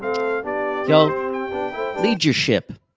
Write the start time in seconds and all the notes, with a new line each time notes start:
0.00 A3 C4 A4 F5
0.42 B3 D4 G4 D5
0.84 C4 E5
1.08 C5
1.32 G5
1.52 B3 D4
1.72 A3 E4 C5
1.93 G3 D4 B4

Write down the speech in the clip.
Yo, lead your ship.